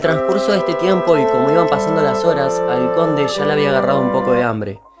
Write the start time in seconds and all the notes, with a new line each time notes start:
0.00 C4 G4 C5 E5
0.56 B3
1.11 A3 A4
1.69 G3
2.21 F3 D5
3.32 G3 G4 B4
3.92 F4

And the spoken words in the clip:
transcurso de este tiempo y como iban pasando las horas, al conde ya le había agarrado un poco de hambre,